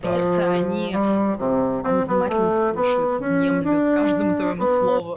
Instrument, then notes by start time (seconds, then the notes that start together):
bassoon
0.03 F3
0.92 G3
1.38 C3
1.83 C4
2.07 B3
2.28 A3
2.74 B3
3.20 C#4
3.63 D4
4.58 B3